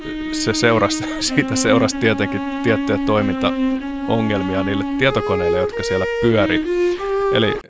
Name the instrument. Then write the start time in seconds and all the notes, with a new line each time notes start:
viola
0.00 D#4
1.27 C4
1.91 C#4
3.16 C4
3.80 C#4
5.07 G#4
5.72 A#4
6.32 D#4
6.64 F4
6.98 G4
7.43 G#4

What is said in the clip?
se seurasi, siitä seurasi tietenkin tiettyjä toimintaongelmia niille tietokoneille, jotka siellä pyöri. Eli